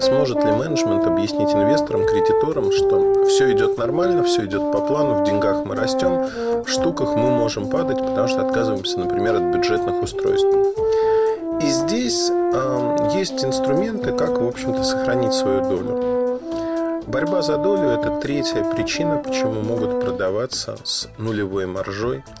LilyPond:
\new Staff \with { instrumentName = "horn" } { \time 4/4 \tempo 4 = 95 c'8 d'8 e'4 d'4 a'4 | g'2 f'4 d'4~ | d'4 c'4 ais8 c'8 d'4 | c'2 f'2 |
g'4 a'4 e'4 f'4 | d'4 c'4 b4 c'4~ | c'4 b4 e'4 d'4~ | d'4 e'4 d'8 c'8 b4 | }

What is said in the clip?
Сможет ли менеджмент объяснить инвесторам, кредиторам, что все идет нормально, все идет по плану, в деньгах мы растем, в штуках мы можем падать, потому что отказываемся, например, от бюджетных устройств. И здесь э, есть инструменты, как, в общем-то, сохранить свою долю. Борьба за долю– это третья причина, почему могут продаваться с нулевой маржой